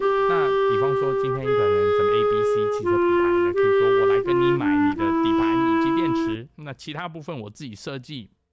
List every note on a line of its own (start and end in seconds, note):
0.00 1.41 G4
1.42 2.82 G#4
2.82 3.53 F4
3.53 4.23 G4
4.23 4.58 F4
4.58 4.93 D4
4.96 6.35 E4